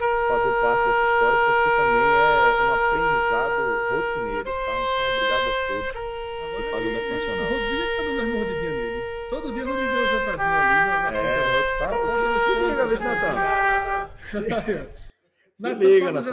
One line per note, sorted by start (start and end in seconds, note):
0.00 4.44 A#4
4.45 5.93 C5
5.94 9.64 A#4
9.65 10.37 C5
10.37 11.11 G4
11.13 11.88 C5
11.90 12.99 A#4
12.99 13.35 G#4
13.35 14.09 G4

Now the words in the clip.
fazer parte dessa história, porque também é um aprendizado rotineiro, tá? Então, obrigado a todos. Agora que faz o que Beto ele- Nacional. O Rodrigo é que tá dando as mordidinhas nele. Todo dia o Rodrigo ganha um jantarzinho ali na, na É, conta. tá, Aposta se, se liga, vê se. Natan. Se, se Natan liga, faz o Natan.